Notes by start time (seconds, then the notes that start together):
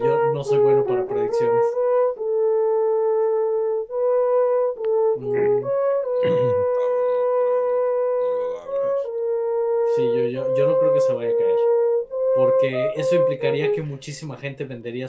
0.00 A#4
0.45 G#4
0.85 F#4
1.08 G#4
1.29 A#4
1.72 B4
2.16 A4
3.89 B4
4.76 A4
5.21 G#4
5.62 C#5
6.03 B4
8.64 C#5
9.04 A#4
10.34 C5
11.19 A#4
12.10 C5
12.72 D#5
12.95 C5
13.40 A#4
13.59 G#4